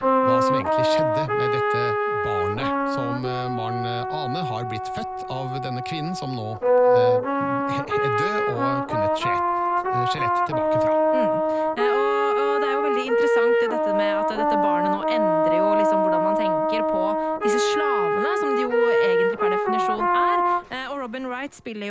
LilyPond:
\new Staff \with { instrumentName = "trombone" } { \time 4/4 \tempo 4 = 93 c'4 dis'4 gis'2 | cis'4 fis'2.~ | fis'2~ fis'16 b4 cis'8.~ | cis'16 gis'4 cis'8 dis'8 f'4 fis'8 f'16~ |
f'16 dis'2 gis'4.~ gis'16~ | gis'16 ais'4 dis'4 d'4 dis'8.~ | dis'2. gis'4~ | gis'4 ais'4 gis'8 fis'8 f'4 | }